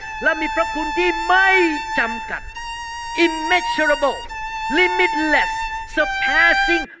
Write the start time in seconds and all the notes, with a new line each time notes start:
0.00 A5
2.54 A#5
4.29 A5
5.99 G5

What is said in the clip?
และมีพระคุณที่ไม่จำกัด immeasurable limitless surpassing